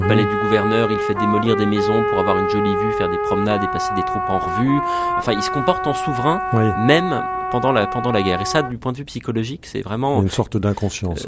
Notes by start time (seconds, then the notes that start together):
0.01 G#4
1.15 F4
1.46 G4
1.75 G#4
3.48 F#4
4.66 F4
5.26 F#4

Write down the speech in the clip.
le palais du gouverneur. Il fait démolir des maisons pour avoir une jolie vue, faire des promenades et passer des troupes en revue. Enfin, il se comporte en souverain, Oui. même pendant la pendant la guerre. Et ça, du point de vue psychologique, c'est vraiment une sorte d'inconscience.